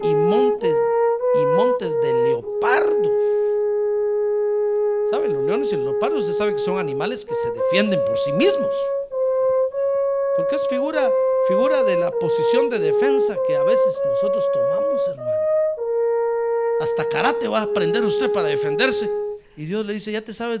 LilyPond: \new Staff \with { instrumentName = "horn" } { \time 4/4 \tempo 4 = 99 gis'4 ais'4 b'4 ais'4 | gis'1~ | gis'1 | ais'8 c''8 cis''2 c''4 |
cis''2 c''2 | ais'4 gis'4 c''4 cis''4~ | cis''4 dis''4 ais'2~ | ais'4 gis'2. | }